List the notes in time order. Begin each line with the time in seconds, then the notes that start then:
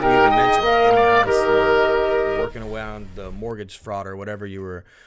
0.00 D#4 G4 A#4 G5
0.30 G#4 D#5
0.60 A#3 A#4 F5
0.95 D5
1.24 D#3 G4 A#4 D#5